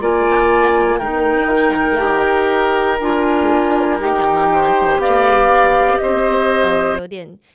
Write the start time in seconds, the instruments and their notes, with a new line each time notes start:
0.00 bassoon A#3, clarinet F4, oboe D5, flute G#5
0.98 bassoon D#3, clarinet D#4, oboe A#4, flute G5
1.97 bassoon D#4, clarinet G4
3.00 bassoon D4, clarinet F4, flute G#5
3.99 bassoon D#4, clarinet G4, flute G5
4.52 oboe C5
4.98 bassoon B3, oboe D5, flute F5
5.97 bassoon C4, oboe C5, flute D#5